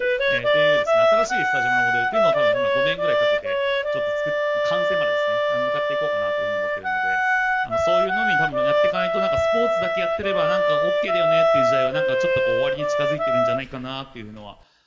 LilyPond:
\new Staff \with { instrumentName = "clarinet" } { \time 4/4 \tempo 4 = 141 b'8 cis''8 d''4 e''4 fis''4~ | fis''4 e''8 d''8 cis''4 d''4 | cis''4 d''2.~ | d''1 |
fis''2 e''4 fis''4 | d''4 e''2. | d''2 e''2 | c''2 d''4 e''4 | }